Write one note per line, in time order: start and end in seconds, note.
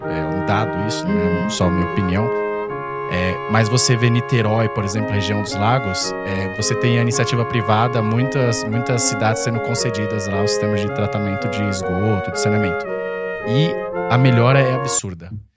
0.00 1.07 D#3
0.00 1.58 D#4
0.00 1.04 G4
0.00 1.07 A#4
1.07 1.60 G#3
1.07 6.02 G#4
1.07 1.59 C5
1.59 1.89 E3
1.59 2.12 F4
1.59 2.13 C#5
1.89 2.16 F#3
2.15 2.69 G#3
2.15 2.68 D#4
2.15 2.68 C5
2.68 4.43 C#3
2.68 4.96 F4
2.68 4.95 C#5
4.43 4.92 C#4
4.92 5.46 C4
4.92 5.49 D#4
4.92 5.49 D#5
5.48 6.02 C#4
5.48 6.56 C#4
5.48 6.03 F5
6.02 6.56 F#3
6.02 6.55 A#4
6.02 7.10 D#5
6.57 7.09 G#3
6.57 7.10 C4
6.57 9.24 G#4
7.09 8.16 C#3
7.09 8.19 F4
7.09 8.15 C#5
8.15 8.71 C4
8.15 8.70 D#4
8.15 8.69 D#5
8.70 9.75 C#4
8.70 8.96 C#4
8.70 9.25 F5
8.96 9.23 C4
9.24 9.52 A#3
9.24 10.31 C#5
9.24 9.52 F#5
9.52 9.78 G#3
9.52 9.80 F5
9.75 10.31 F#3
9.75 10.29 A#4
9.75 10.87 D#5
10.30 10.86 G#3
10.30 11.77 G#4
10.30 10.85 C5
10.85 11.39 C#3
10.85 13.40 C#5
10.85 11.81 F5
11.39 11.79 B3
11.77 12.31 A#3
11.77 12.31 F#4
11.77 12.33 F#5
12.31 12.84 G#3
12.31 12.84 G#4
12.31 12.84 F5
12.84 13.37 F#3
12.84 13.41 A#4
12.84 13.91 D#5
13.41 13.68 G#3
13.41 13.91 G#4
13.41 14.72 C5
13.70 13.92 F#3
13.91 14.46 F3
13.91 14.45 A4
13.91 14.46 F5
14.46 14.72 A#3
14.46 14.99 F4
14.46 14.99 C#5
14.72 14.99 C#4
14.72 14.99 A#4